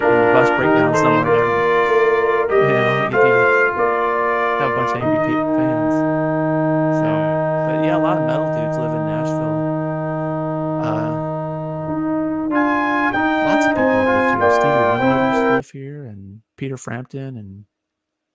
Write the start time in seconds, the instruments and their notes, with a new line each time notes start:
0.00 tuba A#3, trombone D4, horn F4, trumpet A#4
0.60 tuba D#3, trombone D#4, horn G4
0.91 horn A4, trumpet C5
1.24 tuba A#3, trombone F4, horn A#4, trumpet D5
1.87 tuba A3
2.49 tuba G3, trombone G4, trumpet D#5
3.12 tuba A3, trombone F4, horn C5, trumpet F5
3.74 tuba A#3, horn A#4, trumpet D5
4.99 tuba D#3, trombone D#4, trumpet D#5
5.46 trumpet G5
11.87 tuba D#4
12.49 tuba D4, trombone F4, trumpet G#5
13.12 tuba D#4, trombone D#4, trumpet G5
13.44 tuba D4
13.74 tuba C4, horn C5, trumpet G#5
14.05 trombone F4
14.39 tuba A#3, horn D5, trumpet G5
14.99 tuba C4, trombone E4, horn C5
15.32 horn A#4